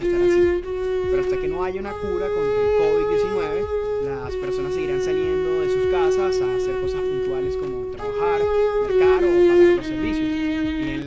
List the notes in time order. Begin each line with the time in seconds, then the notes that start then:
0.01 F4
0.63 F#4
1.85 G#4
4.28 F#4
7.98 G#4
8.88 F#4
9.17 F4
9.79 D#4